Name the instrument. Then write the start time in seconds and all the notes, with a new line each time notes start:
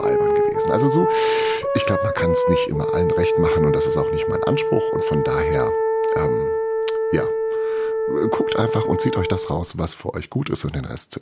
horn
0.00 G#4
0.54 A4
1.61 C#5
2.16 B4
2.71 A4